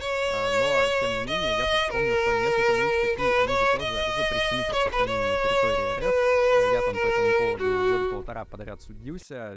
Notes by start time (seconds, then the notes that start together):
0.00 C#5
1.27 D#5
1.90 A#4
3.18 B4
3.47 C#5
3.79 D#5
4.72 C#5
4.92 B4
5.06 C#5
6.00 B4
6.93 A#4
7.59 F#4